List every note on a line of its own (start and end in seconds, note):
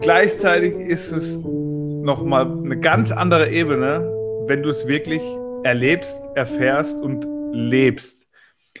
0.00 0.36 A3
0.38 0.72 G#3
0.72 1.07 F#3
1.07 1.43 E3
1.44 2.16 D3
2.17 2.89 E3
2.91 3.61 A2
3.61 5.05 A3
5.06 5.78 B3
5.82 6.48 C#4
6.48 7.93 D4